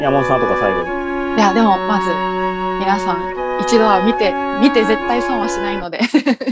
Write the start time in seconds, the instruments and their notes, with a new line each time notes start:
0.00 bassoon B3, clarinet F#4, oboe D5, flute G#5
0.84 bassoon C#4, clarinet F4, oboe C#5
1.66 bassoon F#3, clarinet F#4, flute A#5
3.33 bassoon B3, oboe D#5, flute G#5
4.16 bassoon C#4, oboe C#5
4.59 clarinet D#4
4.97 bassoon C#3, clarinet F4
5.41 oboe B4